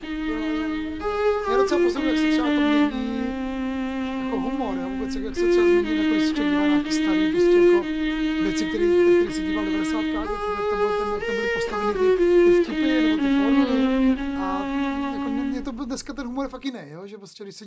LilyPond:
\new Staff \with { instrumentName = "viola" } { \time 4/4 \tempo 4 = 123 dis'2 gis'4 g'8 f'8 | dis'4 d'4 c'2~ | c'2. f'4 | dis'4 d'4 dis'4 f'4 |
dis'2 f'4 dis'4~ | dis'4 gis'2 ais'4 | gis'8 fis'8 f'4 dis'4 cis'4 | c'4 cis'2. | }